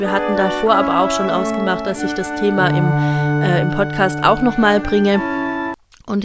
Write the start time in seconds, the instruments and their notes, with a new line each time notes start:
0.00 double bass B3, saxophone D4, trumpet G#4, clarinet D5
0.34 trumpet F#4
0.65 double bass C#4, saxophone C#4, trumpet E4, clarinet E5
1.27 double bass A3, trumpet A4
1.93 saxophone D4, double bass D4, clarinet F#5
2.57 double bass D3
4.48 double bass D4
4.81 clarinet G5
5.12 double bass C#4, saxophone E4, clarinet A5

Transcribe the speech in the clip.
wir hatten davor aber auch schon ausgemacht, dass ich das Thema im, äh, im Podcast auch nochmal bringe. Und